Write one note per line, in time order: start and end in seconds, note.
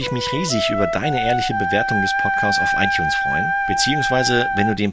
0.00 0.48 B4
0.48 0.98 E5
1.00 1.49 F#5
1.49 4.80 G5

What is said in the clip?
ich mich riesig über deine ehrliche Bewertung des Podcasts auf iTunes freuen, beziehungsweise wenn du den